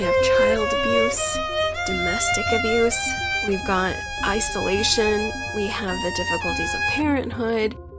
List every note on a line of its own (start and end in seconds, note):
0.00 0.55 C5
0.55 1.14 C#5
1.17 1.74 D#5
1.74 2.90 F5
2.90 3.49 G5
3.51 5.86 G#5
5.87 6.41 A#5
6.41 7.00 G#5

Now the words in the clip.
have child abuse, domestic abuse, we've got isolation, we have the difficulties of parenthood,